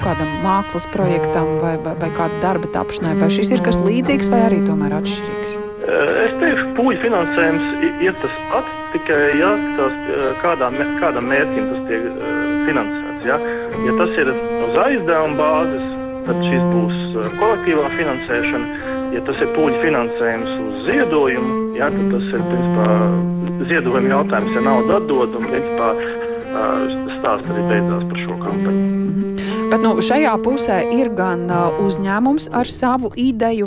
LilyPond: \new Staff \with { instrumentName = "double bass" } { \time 4/4 \tempo 4 = 59 dis'4 dis4 gis4 g8 f8 | g4 gis4 c'4 d'4 | dis'4 d'4 dis'8 d'8 c'4 | d'4 ais8 a8 ais4 c'4 |
f4 f'8 e'8 d'8 c'8 ais4 | c'8 ais8 a8 g8 f4. g8 | a4 ais4 c'4 f4 | g4 a4 ais4 dis4 | }